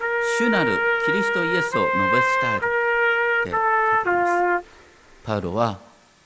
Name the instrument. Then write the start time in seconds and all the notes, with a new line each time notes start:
trumpet
0.00 A#4
1.72 C5
2.61 A#4
3.52 A4
4.05 F4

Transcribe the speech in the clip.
主なるキリストイエスを述べ伝えるって書いてあります。パウロは